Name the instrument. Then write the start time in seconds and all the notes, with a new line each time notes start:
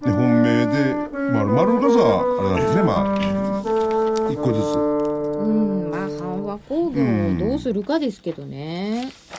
bassoon
0.00 D4
1.12 C#4
1.45 B3
1.81 A#3
2.16 B3
2.52 A3
2.93 G3
3.63 A3
4.34 D3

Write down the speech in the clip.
で本命で、丸、丸の数は、あれなんですね、まあ、一個ずつ。うん、まあ、半和工業をどうするかですけどね。